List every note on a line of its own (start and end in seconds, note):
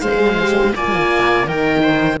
0.00 0.73 G#3
0.00 0.36 G#4
0.00 0.73 C5
0.00 0.72 F5
0.39 0.75 G4
0.75 1.47 A#3
0.75 1.47 F4
0.75 1.47 D5
0.75 1.47 G#5
1.47 2.17 D#3
1.47 2.17 D#4
1.47 1.82 A#4
1.47 2.17 G5
1.82 2.17 C5